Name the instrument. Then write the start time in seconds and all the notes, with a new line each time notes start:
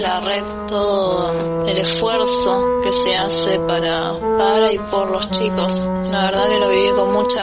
bassoon
0.00 G#3
1.04 E3
2.09 B3
3.15 E3
4.20 A3
4.75 G#3
5.28 F#3
6.34 B3